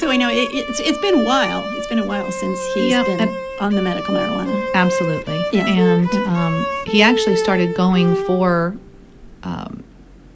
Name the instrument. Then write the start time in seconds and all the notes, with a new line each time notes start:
violin
0.00 C#5
0.52 D5
2.09 C5
3.71 D5
4.45 C5
5.26 D5
5.54 E5
5.76 A4
6.04 B4
6.34 C#5
6.86 A4
7.93 G4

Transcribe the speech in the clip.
so I know, it, it's it's been a while. It's been a while since he's Yeah, been on the medical marijuana. Absolutely. Yeah, And Um, he actually started going for um,